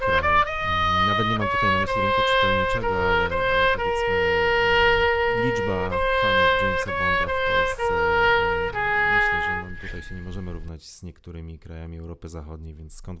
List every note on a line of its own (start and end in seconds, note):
0.00 0.21 C5
0.21 0.45 D5
0.45 1.40 D#5
1.40 1.86 C#5
1.86 2.81 C5
2.82 3.29 A#4
3.30 3.77 C5
3.77 5.90 A#4
5.91 6.85 C5
6.87 7.27 C#5
7.27 7.74 C5
7.78 8.73 A#4
8.73 9.67 G#4